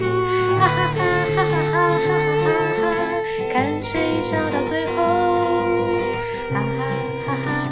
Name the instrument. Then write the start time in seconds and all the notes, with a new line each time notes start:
violin
0.00 F#4
0.62 B4
0.94 A4
3.82 A#4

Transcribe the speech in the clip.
哈哈哈哈哈哈哈哈哈，看谁笑到最后？哈哈哈哈